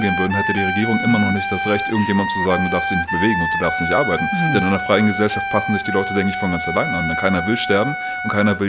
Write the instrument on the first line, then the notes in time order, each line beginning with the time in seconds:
trumpet
0.00 G5
0.30 A5
0.56 G5
0.81 F#5
1.36 G5
1.92 A#5
2.49 G5
3.07 A5
3.63 F#5
4.17 G5
4.72 F#5
5.29 G5
5.83 F#5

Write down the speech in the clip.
gehen würden, hätte die Regierung immer noch nicht das Recht, irgendjemandem zu sagen, du darfst dich nicht bewegen und du darfst nicht arbeiten. Mhm. Denn in einer freien Gesellschaft passen sich die Leute, denke ich, von ganz allein an. Denn keiner will sterben und keiner will